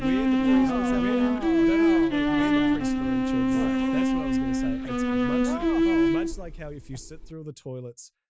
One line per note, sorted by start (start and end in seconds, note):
0.00 0.69 C4
0.69 1.39 B3
1.42 2.10 E4
2.10 2.78 D4
2.78 4.88 C4
4.88 5.58 B3
5.61 6.31 E4